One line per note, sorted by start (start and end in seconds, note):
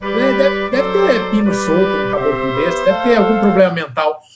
0.00 0.72 G3
0.00 0.72 G4
0.00 0.71 B4
0.00 2.14 D5
0.71 1.44 F#3
0.71 1.44 A4
0.71 1.43 C5
1.44 2.17 G3
1.44 2.88 G4
1.44 2.16 B4
2.14 2.53 C4
2.14 3.60 C5
2.14 2.86 E5
2.53 2.87 B3
2.87 3.60 A3
2.87 3.60 A4
2.87 3.60 F5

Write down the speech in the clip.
Né? Deve, deve ter pino solto, um caboclo desse, deve ter algum problema mental.